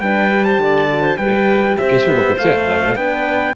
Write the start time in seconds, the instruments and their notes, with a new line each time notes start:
0.00 cello G3, horn D4, clarinet B4, trumpet G5
0.30 horn G4
0.44 clarinet C5, trumpet A5
0.58 cello D3, clarinet D5
0.89 horn F#4
1.02 clarinet C5
1.17 cello G3, horn G4, clarinet B4, trumpet G5
1.77 cello C4, clarinet C5, trumpet E5
2.06 cello B3
2.37 cello A3, horn A4, trumpet F5
2.95 cello B3, horn D4, clarinet B4, trumpet G5